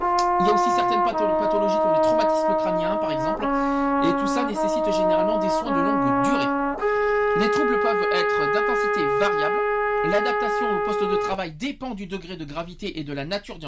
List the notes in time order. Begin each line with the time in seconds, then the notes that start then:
0.00 F4
1.12 D#4
3.41 C#4
4.53 D#4
5.65 C#4
6.79 G#4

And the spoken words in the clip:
Il y a aussi certaines patho- pathologies comme les traumatismes crâniens, par exemple, et tout ça nécessite généralement des soins de longue durée. Les troubles peuvent être d'intensité variable. L'adaptation au poste de travail dépend du degré de gravité et de la nature du